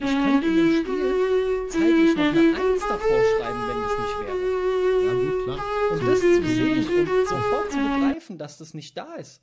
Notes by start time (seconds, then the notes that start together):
0.00 C#4
0.42 E4
0.85 F#4
1.73 E4
2.16 D4
2.33 E4
2.56 F#4
2.80 G#4
3.00 A4
3.43 G#4
4.27 F#4
5.57 G#4
6.01 F#4
6.20 F4
6.42 D#4
6.88 F4
7.06 F#4
7.25 G#4
7.70 C#4